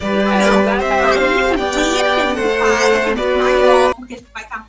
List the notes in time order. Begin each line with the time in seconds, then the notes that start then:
0.00 G3 G4 B4 D5
0.78 C4 C5 E5
1.14 F5
1.56 B3 D5 G5
2.33 A3 A4 C5 F#5
3.15 B3 F#4 B4 D5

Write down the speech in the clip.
Não, não. Exatamente. A energia que a gente paga, que é muito maior, porque a gente vai estar